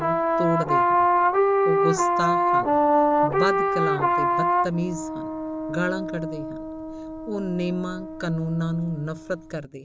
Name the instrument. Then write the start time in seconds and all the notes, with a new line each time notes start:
trombone
0.00 E4
0.67 F4
1.33 G4
1.97 F4
2.64 D4
3.32 G4
4.01 F4
4.66 D#4